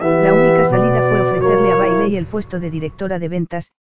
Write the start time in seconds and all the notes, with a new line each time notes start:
0.00 E3 B3 G4 E5
0.69 B2 F#4 D5
1.40 F#3 A#3 C#5
1.77 E4